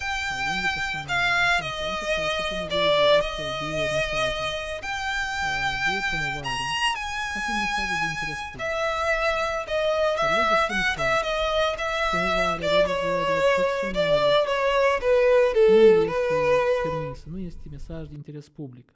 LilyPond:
\new Staff \with { instrumentName = "violin" } { \time 4/4 \tempo 4 = 112 g''2 f''4 dis''4~ | dis''4 d''4 dis''2~ | dis''4 g''2. | ais''4 gis''2. |
e''2 dis''4 e''4 | fis''8 e''8 dis''4 e''4. d''8 | cis''2 d''4 cis''4 | b'4 a'4 b'2 | }